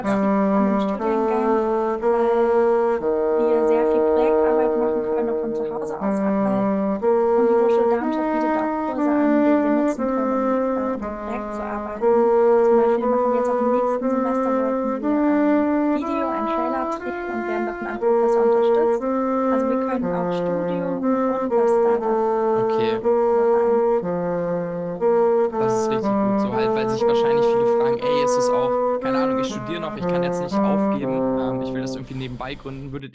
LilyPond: \new Staff \with { instrumentName = "bassoon" } { \time 4/4 \tempo 4 = 60 g4 a4 ais4 dis4~ | dis2 g4 ais4 | dis'4 d'4 c'4 gis4 | ais4 b4 c'4 d'4 |
e'4 f'4 ais4 c'4 | f4 c'8 ais8 a4 ais4 | f4 ais8 a8 g8 a8 ais4 | b4 c'8 gis8 f8 g8 c4 | }